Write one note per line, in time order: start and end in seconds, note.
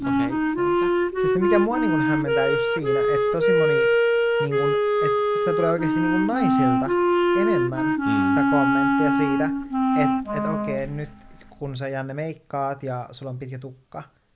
0.00 0.28 C#4
0.28 0.54 D#4
0.54 1.10 F4
1.12 1.38 F#4
1.38 1.66 F4
1.69 2.24 D#4
2.24 2.80 A#4
2.81 3.37 G#4
3.37 4.49 A#4
4.49 5.75 G#4
5.76 6.30 D#4
6.30 6.85 C4
6.85 7.69 F4
7.72 7.97 D#4
7.97 9.65 C#4
9.69 10.23 C4
10.23 10.79 G#3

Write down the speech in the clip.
kokee itsensä. Siis se, mikä mua niin kuin hämmentää just siinä, että tosi moni, niin kuin, että sitä tulee oikeasti niin kuin naisilta enemmän mm. Mm. sitä kommenttia siitä, että että okei, nyt kun sä Janne meikkaat ja sulla on pitkä tukka,